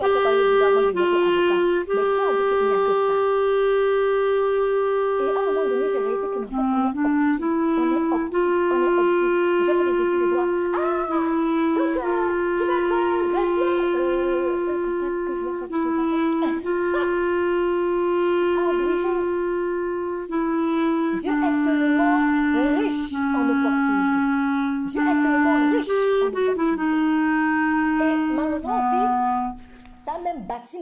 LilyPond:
\new Staff \with { instrumentName = "clarinet" } { \time 4/4 \tempo 4 = 65 g'4 f'4 g'2~ | g'2. c'8 d'8 | e'4 f'2. | e'4 f'2.~ |
f'4 e'4 f'2~ | f'2 e'4 d'4~ | d'4 cis'2 d'4 | g'8 fis'16 e'16 dis'2 b4 | }